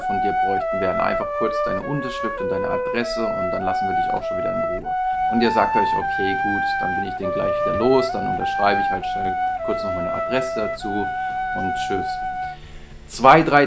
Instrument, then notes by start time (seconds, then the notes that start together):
flute
0.00 F#5
0.60 E5
1.20 D5
1.81 C#5
2.37 B4
2.99 E5
3.59 F#5
4.19 E5
4.82 F#5
5.42 A5
6.00 G5
7.04 F#5
7.21 D5
7.81 E5
8.09 F#5
8.39 G5
8.99 F#5
9.58 E5
10.79 F#5